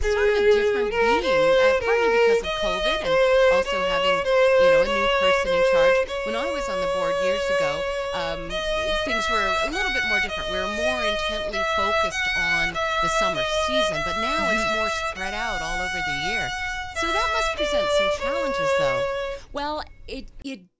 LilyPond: \new Staff \with { instrumentName = "violin" } { \time 4/4 \tempo 4 = 99 gis'4. ais'8 c''4 ais'4 | dis''4 c''4 cis''4 c''4 | cis''4 c''4 cis''2~ | cis''2 dis''4 e''4 |
fis''4 dis''2 e''4 | fis''4 e''4 dis''4 e''4~ | e''4 fis''2. | e''4 d''4 cis''2 | }